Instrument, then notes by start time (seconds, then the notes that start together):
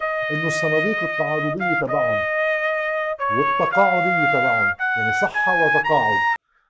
trumpet
0.00 D#5
1.59 F5
1.87 D#5
3.18 C#5
3.71 F5
4.78 F#5
5.33 G#5
5.84 A#5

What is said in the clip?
إنه الصناديق التعاضدية تبعهم والتقاعدية تبعهم يعني صحة وتقاعد.